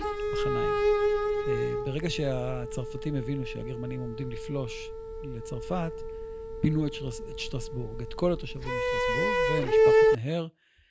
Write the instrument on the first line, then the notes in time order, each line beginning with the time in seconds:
viola
0.00 G#4
1.94 A4
8.67 B4
9.67 A4